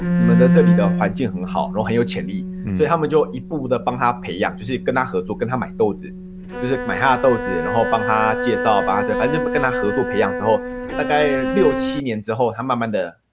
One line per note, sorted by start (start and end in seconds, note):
0.00 1.08 F3
1.08 6.52 F#3
6.52 10.88 B3
10.92 12.00 C4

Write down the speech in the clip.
你们的这里的环境很好，然后很有潜力，嗯、所以他们就一步步的帮他培养，就是跟他合作，跟他买豆子，就是买他的豆子，然后帮他介绍，帮他对，反正就跟他合作培养之后，大概六七年之后，他慢慢的